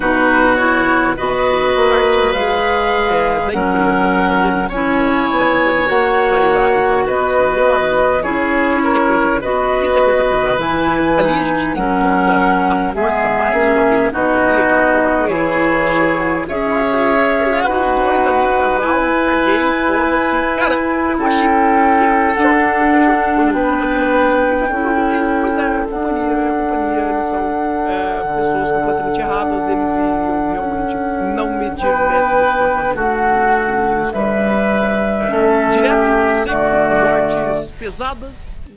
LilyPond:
<<
  \new Staff \with { instrumentName = "flute" } { \time 4/4 \tempo 4 = 51 b'8 cis''8 dis''4 f''4 fis''4 | gis''4 fis''4 dis''4 cis''4 | dis''4 gis''4 fis''4 e''4 | dis''4 cis''4 e''4 fis''4 |
gis''2 g''4 fis''4 | g''2 fis''2~ | fis''2. g''4 | fis''4 e''2 d''4 | }
  \new Staff \with { instrumentName = "oboe" } { \time 4/4 fis'4 b'2 ais'4 | cis''2 b'4 gis'8 ais'8 | b'2 ais'4 gis'4 | fis'4 gis'4 cis''4 b'4~ |
b'2 a'2 | b'4 a'2.~ | a'2. b'4 | fis'4 b'4 a'8 g'8 fis'4 | }
  \new Staff \with { instrumentName = "clarinet" } { \time 4/4 dis'8 e'8 fis'4 gis'4 cis'4 | e'4 fis'2 e'4 | fis'4 e'8 dis'8 cis'4 b8 cis'8 | dis'4 e'4 gis'4 fis'4 |
e'2. d'4~ | d'4 e'4 d'2~ | d'1~ | d'2 cis'4 a4 | }
  \new Staff \with { instrumentName = "bassoon" } { \time 4/4 b,4 b8 ais8 gis4 fis4 | cis'8 b8 ais4 b4 cis'4 | b4 e4 fis4 gis8 ais8 | b4 e4 cis'4 dis'4 |
e'2 cis'4 d'4 | b4 cis'4 d'2 | d4 d'4 cis'4 b4 | a4 g4 a4 d4 | }
>>